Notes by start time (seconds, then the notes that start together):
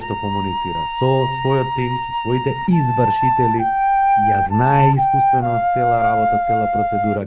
0.00 A#5
2.70 A5
3.58 G5
4.50 A5
4.96 G5
5.41 F5